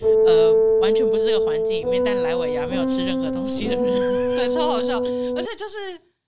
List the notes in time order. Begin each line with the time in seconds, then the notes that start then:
0.01 A3
1.82 B3
2.70 C4
3.65 B3